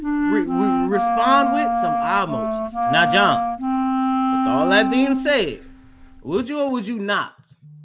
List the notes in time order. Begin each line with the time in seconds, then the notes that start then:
0.00 D4
0.44 C4
0.89 A#3
2.24 A3
2.71 A#3
3.58 C4